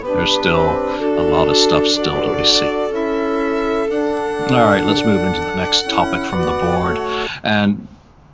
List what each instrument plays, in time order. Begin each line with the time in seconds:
0.00 bassoon B3, saxophone D4, viola G4, violin B4
0.50 bassoon C4
0.98 bassoon D4, viola F#4, violin A4
1.94 saxophone F#4, viola A4, violin D5
2.90 bassoon C#4, saxophone E4, violin E5
3.88 saxophone D4, bassoon D4, violin F#5
5.83 bassoon C#4, saxophone E4
6.30 bassoon B3, saxophone F#4, viola D5
6.76 bassoon A3, viola C#5